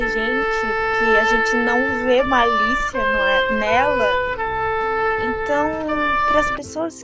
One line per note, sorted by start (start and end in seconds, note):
0.00 2.18 A4
2.18 2.91 D5
2.93 3.66 C5
3.66 4.37 B4
4.37 5.83 A4
5.87 6.58 D5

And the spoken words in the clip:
gente que a gente não vê malícia não é, nela então, para as pessoas